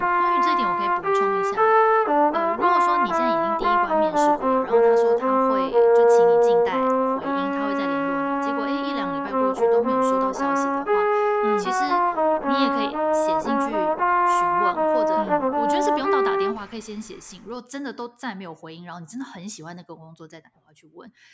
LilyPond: \new Staff \with { instrumentName = "trombone" } { \time 4/4 \tempo 4 = 116 f'2 g'4 a'4 | d'8 e'8 f'4 e'4 f'8 dis'8 | d'8 c'8 ais4 c'4 ais4~ | ais4 c'4 cis'2~ |
cis'2 c'8 ais8 c'4 | cis'4 gis'4. fis'8 f'8 dis'8 | cis'4 dis'4 cis'8 dis'8 f'4~ | f'8 dis'4 d'16 c'16 d'4 g'4 | }